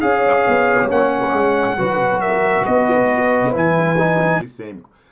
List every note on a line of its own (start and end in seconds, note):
0.00 0.46 C#4
0.00 0.88 G#4
0.00 1.77 C#5
0.00 0.88 F5
0.47 0.90 B3
0.88 1.32 A#3
0.88 1.76 C#4
0.88 2.20 F#5
1.32 1.76 G#3
1.76 2.64 F#3
1.76 3.52 F#4
1.76 2.21 B4
2.20 2.63 A#4
2.20 2.65 E5
2.63 3.55 B3
2.63 4.40 B4
2.63 3.53 D#5
3.52 4.41 E3
3.52 3.96 E4
3.52 4.41 G#5
3.98 4.41 D#4